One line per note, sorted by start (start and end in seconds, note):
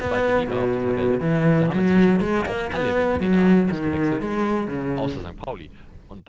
0.00 0.47 B3
0.47 1.20 B2
1.20 1.69 E3
1.73 2.20 F#3
2.20 2.45 G#3
2.46 2.70 A#3
2.72 3.19 B3
3.19 3.69 F#3
3.70 4.20 D#3
4.20 4.67 G#3
4.67 5.17 C#3